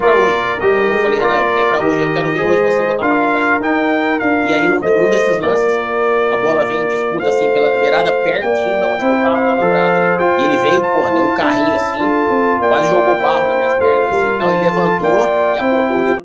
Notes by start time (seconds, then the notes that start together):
0.00 A#3 F4 A#4 D5
0.59 G3 G4 D#5
0.90 G#3
1.19 A#3 F4 D5
1.78 D#3 G4 D#5
2.37 G#3 G#4 C5
3.00 D4 F4 A#4 F5
3.60 D#4 G5
4.18 D4 F4 F5
4.81 A3 C5 D#5
5.41 A#3 A#4 D5
7.19 A3 C5 F5
8.40 A#3 D5 G5
8.98 C4 E4 C5
9.34 F5
9.60 F3 A4
10.18 F4 G5
10.82 A5
11.09 E4
11.39 D4 E4 E5
11.71 C#4
11.96 D4 F4 A4
12.29 C4
12.59 A#3 D5 G5
13.19 E4 C5
13.79 A3 F4 F5
14.10 G3 A#4
14.39 F3 C5 A5
14.71 A4
15.00 A#3 D5 G5
15.58 C4 E4 C5
15.89 G4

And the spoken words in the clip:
para hoje, né? Então eu falei, Renan, é o que tem para hoje, eu quero ver hoje você botar para quebrar. E aí, num, num desses lances, a bola vem em disputa assim pela beirada, pertinho da onde que eu tava, no alambrado ali. E ele veio, porra, deu um carrinho assim, quase jogou barro nas minhas pernas assim tal, e levantou e apontou o dedo